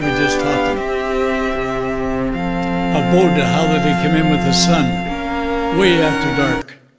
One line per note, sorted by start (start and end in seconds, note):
0.00 0.77 B3
0.00 0.76 D4
0.00 2.36 G4
0.00 0.39 G5
0.39 0.76 F5
0.76 5.05 C4
0.76 1.54 C4
0.76 2.31 E5
1.54 2.32 C3
2.31 5.05 F3
2.31 5.09 A4
2.31 5.82 F5
5.07 5.82 A#3
5.07 6.62 C#4
5.07 6.62 A#4
5.82 6.60 D#3
5.82 6.60 F#5